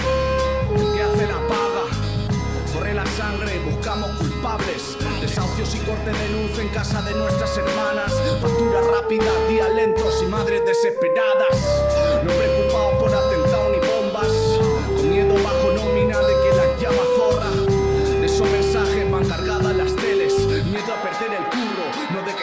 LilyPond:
\new Staff \with { instrumentName = "horn" } { \time 4/4 \tempo 4 = 93 c''4 gis'4 ais'4 gis'4~ | gis'1~ | gis'2. cis''4~ | cis''8 c''8 ais'4 a'2 |
ais'4 c''4 d''4 c''4~ | c''2 a'4 g'4 | c''8 b'8 c''4 b'4 g'4~ | g'2 fis'4 g'4 | }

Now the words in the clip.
El que hace la paga, corre la sangre, buscamos culpables, desahucios y corte de luz en casa de nuestras hermanas, factura rápida, días lentos y madres desesperadas, no preocupados por atentado ni bombas, con miedo bajo nómina de que las llama zorra. De esos mensajes van cargadas las teles, miedo a perder el curro, no de que